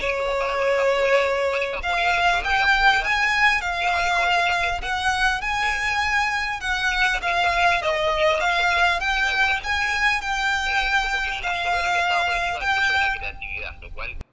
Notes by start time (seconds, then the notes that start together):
0.00 C#5
1.82 F5
2.44 G5
3.04 G#5
3.61 F5
4.81 F#5
5.41 G#5
6.60 F#5
7.22 F5
7.82 D#5
8.40 F5
8.99 G5
9.63 G#5
10.21 G5
11.42 F5
12.60 G5